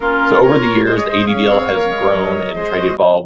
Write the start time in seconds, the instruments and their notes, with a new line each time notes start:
0.00 bassoon A#3, clarinet C#4, oboe F4, flute A#4
0.42 clarinet F4, oboe A#4, flute C#5
0.84 bassoon G#3, clarinet G#4, oboe C5, flute D#5
0.95 oboe C#5
1.08 oboe C5
1.26 bassoon C#4, oboe C#5, flute F5
1.48 bassoon C4
1.69 bassoon A#3, clarinet A#4
1.89 bassoon G#3
2.12 bassoon F#3, flute D#5
2.55 bassoon G#3, clarinet G#4, oboe C5
2.76 clarinet F#4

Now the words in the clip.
So over the years, the ADDL has grown and tried to evolve